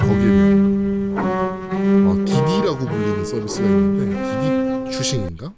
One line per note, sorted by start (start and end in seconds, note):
0.00 1.18 G3
1.21 1.74 F#3
1.74 2.32 G3
2.32 2.90 D#3
2.90 3.49 G#3
3.55 4.13 G3
4.13 5.29 C4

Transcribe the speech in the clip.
거기에 비하니까. 어, 디디라고 불리는 서비스가 있는데, 디디 추싱인가?